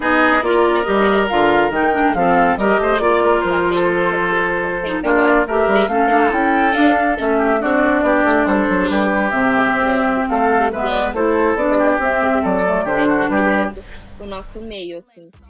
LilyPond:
<<
  \new Staff \with { instrumentName = "flute" } { \time 4/4 \tempo 4 = 140 dis''4 d''4 dis''4 f''4 | g''4 f''4 dis''4 d''4 | c''2.~ c''8. d''16~ | d''8. e''4 f''4 g''4 f''16~ |
f''8. e''4 d''2 c''16~ | c''8. b'4 e''2~ e''16 | f''4 e''8 d''8 c''4 d''4 | e''4 d''4 c''4 b'4 | }
  \new Staff \with { instrumentName = "oboe" } { \time 4/4 gis'4 ais'2.~ | ais'4 a'4 ais'8 c''8 d''8 ais'8~ | ais'8. a'2. f'16~ | f'8. ais'4 a'2~ a'16~ |
a'4~ a'16 g'8 fis'4 g'4 a'16~ | a'8. g'2.~ g'16 | a'4 b'4 a'4. g'8~ | g'4 a'4 g'8 fis'8 g'4 | }
  \new Staff \with { instrumentName = "clarinet" } { \time 4/4 dis'4 f'4 g'4 f'4 | dis'8 d'8 c'4 g'4 f'4~ | f'2.~ f'16 dis'8 d'16~ | d'8. g'4 cis'8 d'8 e'4 d'16~ |
d'8. cis'4 d'2~ d'16~ | d'4.~ d'16 c'2~ c'16~ | c'4 b4 e'4 d'4 | c'4. a8 d'2 | }
  \new Staff \with { instrumentName = "bassoon" } { \time 4/4 b4 ais4 g4 d4 | dis4 f4 g8 a8 ais4 | f2.~ f8. ais16~ | ais8. a8 g8 a4 cis'4 d'16~ |
d'8. a4 c'4 b8 a8 g16~ | g16 fis8 g4 c4 c'4~ c'16 | a4 gis4 a4 b4 | c'4 fis4 d4 g4 | }
>>